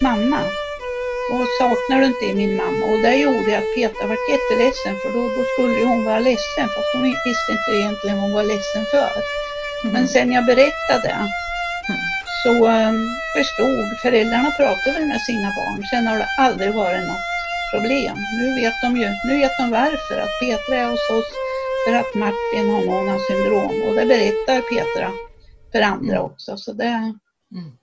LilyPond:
\new Staff \with { instrumentName = "violin" } { \time 4/4 \tempo 4 = 76 d''4 b'2 a'4~ | a'4 b'4 c''2 | d''4 e''4 d''2~ | d''4 e''4 f''4 g''8 f''8 |
e''2 f''8 g''8 gis''4 | g''4 f''2 g''4 | f''4 dis''4 d''4 c''4 | ais'4 c''4 a'4 ais'4 | }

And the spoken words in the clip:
mamma. Vad saknar du inte i min mamma? Och det gjorde att Petra var jätteledsen för då, då skulle hon vara ledsen fast hon visste inte egentligen vad hon var ledsen för. Mm. Men sen jag berättade mm. så um, förstod, föräldrarna pratade väl med sina barn, sen har det aldrig varit något problem. Nu vet de ju, nu vet de varför, att Petra är hos oss för att Martin har Monas syndrom och det berättar Petra för andra mm. också så det, mm.